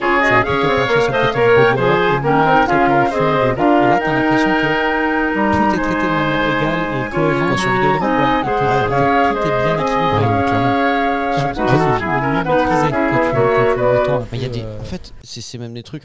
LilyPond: <<
  \new Staff \with { instrumentName = "flute" } { \time 4/4 \tempo 4 = 135 cis''8 dis''8 f''2~ f''8 g''8 | gis''4 g''4 f''4 dis''4 | f''4 g''2. | ais''4 gis''2.~ |
gis''4 ais''4 gis''4 fis''4 | f''4 dis''4 gis''4 f''4~ | f''2 fis''4 gis''4 | fis''4 e''2 d''4 | }
  \new Staff \with { instrumentName = "oboe" } { \time 4/4 gis'4 cis''4. dis''8 cis''4 | c''4 ais'4 gis'8 ais'8 c''4 | ais'1~ | ais'4 c''2. |
cis''2 dis''4 c''4 | cis''4 c''4 dis''4 cis''4~ | cis''2 b'8 a'8 gis'8 ais'8 | b'8 a'8 gis'4 cis''4 b'4 | }
  \new Staff \with { instrumentName = "clarinet" } { \time 4/4 f'8 fis'8 gis'4 ais'8 c''8 ais'4 | gis'4 cis'8 dis'8 f'4 gis'4 | f'4 dis'2.~ | dis'1 |
f'4 fis'4 dis'4 gis'4~ | gis'1~ | gis'2 fis'4 b8 cis'8 | dis'4 e'4 fis'2 | }
  \new Staff \with { instrumentName = "bassoon" } { \time 4/4 cis4 cis'8 c'8 ais8 a8 ais4 | f4 ais8 c'8 cis'4 c'4 | d'4 dis'2. | g4 gis2. |
cis'4 fis4 c'4 gis4 | cis'4 gis4 c'4 cis'4~ | cis'2 dis'4 e'4 | b4 cis'8 b8 ais4 b4 | }
>>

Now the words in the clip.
ça a plutôt penché sur le côté du body horror et moins le traitement de fond de là. Et là, tu as l'impression que tout est traité de manière égale et cohérente. Quoi sur Vidéodrome? Ouais, et que, Ouais, et ouais. que tout est bien équilibré. ah ouais, clairement. T'as l'impression que Ah c'est son oui. film le mieux maîtrisé quand tu, Mm. quand tu entends un peu. Y a des, euh, en fait, c'est c'est même des trucs.